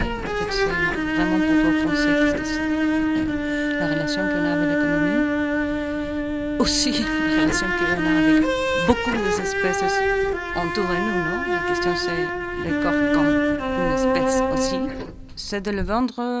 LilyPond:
\new Staff \with { instrumentName = "cello" } { \time 4/4 \tempo 4 = 128 ais'8 gis'8 g'8 f'8 dis'2 | d'4 dis'2 d'4~ | d'1~ | d'2. dis'4 |
f'4 dis'4 c''4 ais'8 gis'8 | g'2 f'2~ | f'2. d'4~ | d'4 c'2. | }